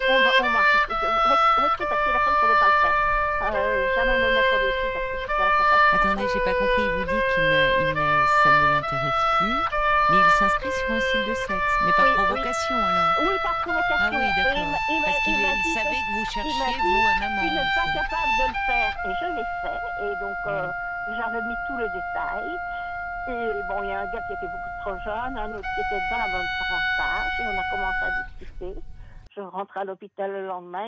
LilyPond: \new Staff \with { instrumentName = "oboe" } { \time 4/4 \tempo 4 = 68 c''8 d''8 e''4 d''2 | c''2 d''4 b'4 | c''4 d''4 e''4 d''4 | c''4 d''4 e''4. f''8 |
g''8 a''2 ais''8 a''8 g''8~ | g''8 a''8 g''8 f''2~ f''8~ | f''1~ | f''4 fis''2. | }